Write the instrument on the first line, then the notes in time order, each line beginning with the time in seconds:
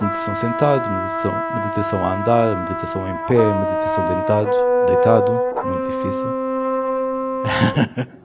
trombone
0.00 E4
3.36 D#4
4.43 B3
5.60 C4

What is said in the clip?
meditação sentado, meditação, meditação a andar, meditação em pé, meditação deitado, deitado, muito difícil.